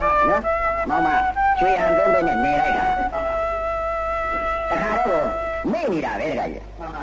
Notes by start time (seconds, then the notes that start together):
0.00 D5
0.43 E5
0.89 F#5
1.35 G5
1.55 F#5
1.78 E5
2.20 F#5
3.11 E5